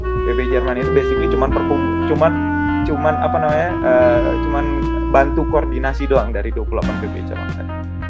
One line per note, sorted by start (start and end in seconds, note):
0.00 0.73 F#4
0.74 1.47 G4
1.47 2.20 E4
2.21 2.90 D4
2.90 3.63 B3
3.66 5.85 E4